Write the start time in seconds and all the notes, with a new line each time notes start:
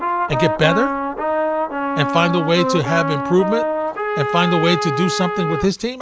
0.00 F4
0.31 D#4
0.60 C#4
1.17 D#4
1.69 C#4
2.54 C4
2.84 C#4
3.38 D#4
3.96 G#4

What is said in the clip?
and get better and find a way to have improvement and find a way to do something with his team?